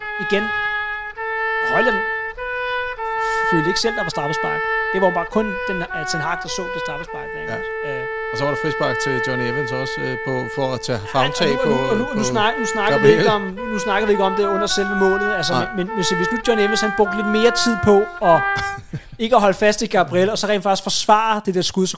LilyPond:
\new Staff \with { instrumentName = "oboe" } { \time 4/4 \tempo 4 = 102 gis'2 a'2 | b'4 a'4. gis'8 a'4~ | a'4 b'4 fis'4 b'4 | a'1~ |
a'2. b'4~ | b'4 a'2 b'4 | a'8 e'8 fis'2 a'4 | g'4 f'2 g'4 | }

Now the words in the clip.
Igen, Højlund følte ikke selv, der var straffespark. Det var bare kun den, Ten Hag, der så det straffespark der, ikke ja. også? Øh, og så var der frispark til Johnny Evans også øh, på, for at tage fagtag ja, på Og nu, og nu, nu, snak, nu, snakker vi ikke om, nu, nu snakker vi ikke om det under selve målet. Altså, men, men, men hvis nu Johnny Evans han brugte lidt mere tid på at ikke at holde fast i Gabriel, og så rent faktisk forsvare det der skud, så